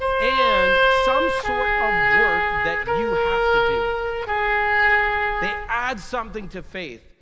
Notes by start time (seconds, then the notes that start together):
0.00 C5
1.43 G#4
2.86 A#4
4.26 G#4